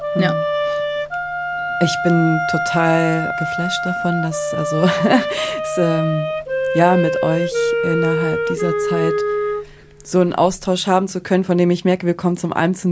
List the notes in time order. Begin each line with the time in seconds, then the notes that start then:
0.00 D5
1.09 F5
4.30 D5
5.35 D#5
6.45 C5
7.51 A#4
8.56 G#4